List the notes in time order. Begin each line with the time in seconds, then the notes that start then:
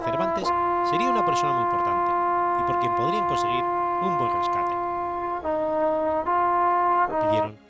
0.00 E4
0.44 F4
5.42 D#4
6.25 F4
7.09 D#4